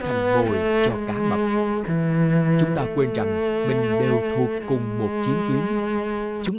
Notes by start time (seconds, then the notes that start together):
0.00 B3
0.47 A3
0.91 G#3
1.87 E3
2.77 A3
4.61 G#3